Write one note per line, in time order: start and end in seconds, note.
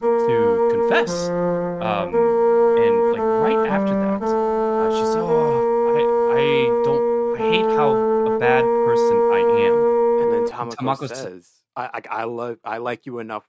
0.01 1.05 A#3
1.05 2.11 F3
2.11 3.16 A#3
3.16 3.67 A3
3.67 4.19 G3
4.19 5.24 A3
5.26 7.37 A#3
7.37 8.40 A3
8.40 10.50 A#3